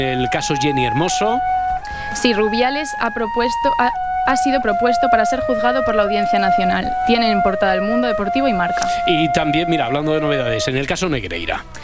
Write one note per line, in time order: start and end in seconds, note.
0.00 0.36 F#5
0.37 1.07 G#5
1.07 1.78 F#5
1.81 3.22 G#5
3.22 3.92 A#5
3.92 4.63 F#5
4.64 5.35 F5
5.35 6.06 D#5
6.06 6.77 F5
6.81 7.14 F#5
7.14 7.50 F5
7.50 8.21 D#5
8.22 10.00 F5
10.00 10.71 D#5